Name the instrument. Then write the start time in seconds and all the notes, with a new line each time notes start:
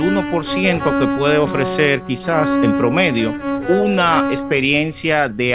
double bass
0.00 D4
0.45 C#4
0.63 B3
0.79 C#4
1.44 F#3
2.30 C#4
3.18 D4
3.40 C#4
3.62 B3
4.08 C#4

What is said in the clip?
1% que puede ofrecer quizás en promedio una experiencia de